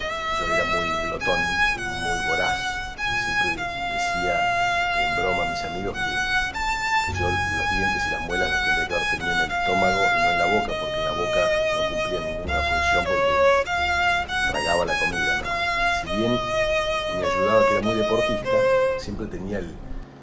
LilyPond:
\new Staff \with { instrumentName = "violin" } { \time 4/4 \tempo 4 = 101 e''2 gis''4 fis''4~ | fis''4 gis''4 f''2~ | f''2 fis''4 a''4 | gis''2 fis''4 gis''8 fis''8 |
f''2 dis''2~ | dis''4 f''4 cis''4 f''4 | fis''8 ais''8 gis''8 fis''8 f''4 dis''4~ | dis''4 cis''4 dis''4 c''4 | }